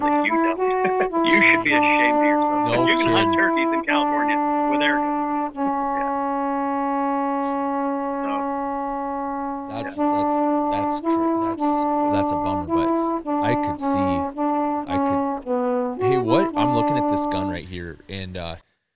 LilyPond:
\new Staff \with { instrumentName = "saxophone" } { \time 4/4 \tempo 4 = 109 d'8 e'8 fis'4 e'4 d'4~ | d'4 e'2 d'4~ | d'2 cis'2~ | cis'1~ |
cis'2 d'2 | e'4 d'2 e'4 | d'4 cis'4 d'4 cis'4 | b4 fis'8 e'8 d'2 | }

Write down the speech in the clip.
that you don't? you should be ashamed of yourself. No you can hunt turkeys in California with air guns. yeah. So that's yeah. that's that's cra- that's that's a bummer. But I could see, I could. Hey, what? I'm looking at this gun right here, and uh,